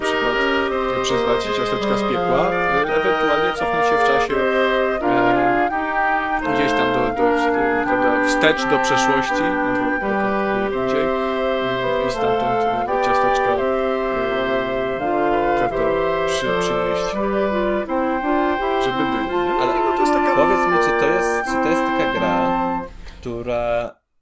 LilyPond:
<<
  \new Staff \with { instrumentName = "flute" } { \time 4/4 \tempo 4 = 84 dis''2. f''4 | g''4 f''4 dis''4 f''4 | g''4 f''2 g''4 | a''4 g''2 e''4~ |
e''4 f''4 g''4 e''4~ | e''4 f''4 e''4 d''4~ | d''4 g''2 a''4~ | a''4 g''2 a''4 | }
  \new Staff \with { instrumentName = "oboe" } { \time 4/4 ais'4 c''2~ c''8 d''8 | dis''4 d''4 c''4 ais'8 gis'8 | g'4 c''4 ais'8 gis'8 g'4~ | g'2 b'4 c''4~ |
c''2 d''4 c''4~ | c''4. b'8 c''2 | b'4 c''2. | d''2 c''2 | }
  \new Staff \with { instrumentName = "clarinet" } { \time 4/4 g'2 gis'2 | ais'4. gis'8 g'4 f'4 | dis'2 d'2 | c'4 d'4 g'2~ |
g'4 a'4 g'2~ | g'4 f'4 g'4 a'4 | g'8 f'8 e'8 f'8 g'8 e'8 f'4~ | f'2 e'4 c'4 | }
  \new Staff \with { instrumentName = "bassoon" } { \time 4/4 dis'8 cis'8 c'8 ais8 gis8 g8 f4 | dis4 ais4 c'4 d'4 | dis'4 a4 ais4 b4 | c'4 b4 g4 c'4~ |
c'8 b8 a4 b4 c'4 | c4 d4 e4 f4 | g4 c'8 d'8 e'8 c'8 f'8 e'8 | d'8 c'8 ais4 c'4 f4 | }
>>